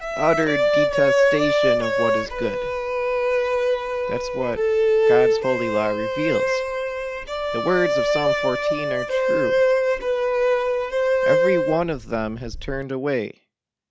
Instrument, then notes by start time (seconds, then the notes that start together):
violin
0.00 E5
0.47 D5
0.92 C#5
1.38 D5
1.80 C#5
2.29 B4
4.55 A4
5.42 C5
7.27 D5
9.08 C5
10.01 B4
10.90 C5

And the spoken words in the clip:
utter detestation of what is good. That's what God's holy law reveals. The words of Psalm 14 are true. Every one of them has turned away.